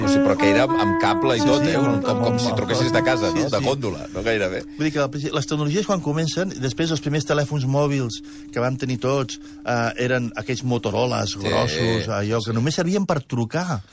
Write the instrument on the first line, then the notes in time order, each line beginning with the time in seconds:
saxophone
0.01 C#4
0.37 D4
0.65 E4
1.35 D4
1.71 C#4
2.03 B3
2.73 E4
3.41 D4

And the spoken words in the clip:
O sigui, però que era amb, cable i Sí, tot, sí, eh? Un, el- com, com amb si el- truquessis de casa, Sí, no? De sí. gòndola, no gairebé. Vull dir que les tecnologies quan comencen, després els primers telèfons mòbils que vam tenir tots eh, eren aquells Motorolas grossos, allò que només servien per trucar.